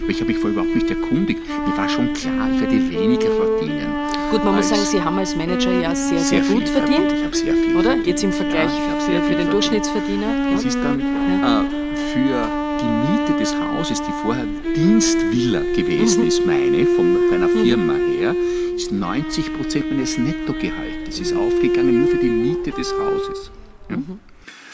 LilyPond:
\new Staff \with { instrumentName = "viola" } { \time 4/4 \tempo 4 = 82 e'2 d'4 c'4 | a4 d'2~ d'8 b8 | cis'4 d'4 e'4 d'4~ | d'2 cis'8 b8 cis'4 |
d'1 | e'4 f'2.~ | f'2 dis'2~ | dis'4 f'2 g'4 | }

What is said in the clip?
Weil ich habe mich vorher überhaupt nicht erkundigt. Mir war schon klar, ich werde weniger verdienen. Gut, man muss sagen, Sie haben als Manager ja sehr, sehr, sehr gut verdient. verdient. Ich habe sehr viel Oder? verdient. Jetzt im Vergleich ja, für, für den verdient. Durchschnittsverdiener. Es ist dann ja. äh, für die Miete des Hauses, die vorher Dienstvilla gewesen mhm. ist, meine, von einer mhm. Firma mhm. her, ist 90 Prozent meines Nettogehaltes mhm. ist aufgegangen nur für die Miete des Hauses. Ja? Mhm.